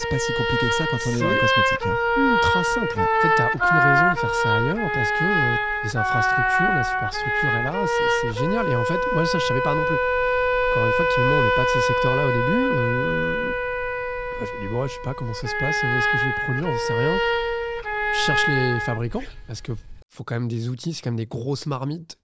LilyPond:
\new Staff \with { instrumentName = "oboe" } { \time 4/4 \tempo 4 = 101 ais'2 c''4 ais'4~ | ais'4 a'4 f'4 ais'4 | gis'2 fis'2 | gis'4 ais'4 b'2~ |
b'1~ | b'1~ | b'2 gis'2 | ais'2 gis'2 | }